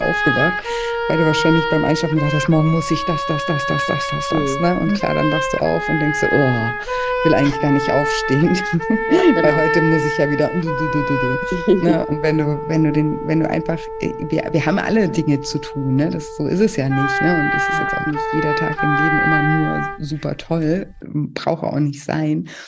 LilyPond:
\new Staff \with { instrumentName = "oboe" } { \time 4/4 \tempo 4 = 96 gis'4 ais'2~ ais'8 c''8 | cis''1 | c''4 gis'2 b'4 | a'4. gis'8 a'2~ |
a'4 b'2 a'4~ | a'1~ | a'2. g'4~ | g'4 a'4 g'2 | }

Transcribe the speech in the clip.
aufgewacht, weil du wahrscheinlich beim Einschlafen gedacht hast, morgen muss ich das, das, das, das, das, das, das, mhm. ne? Und klar, dann wachst du auf und denkst so, oh, will eigentlich gar nicht aufstehen, ja, genau. weil heute muss ich ja wieder, du, du, du, du, du. ne? Und wenn du, wenn du den, wenn du einfach, äh, wir, wir haben alle Dinge zu tun, ne? Das, so ist es ja nicht, ne? Und es ist ja. jetzt auch nicht jeder Tag im Leben immer nur super toll, braucht auch nicht sein.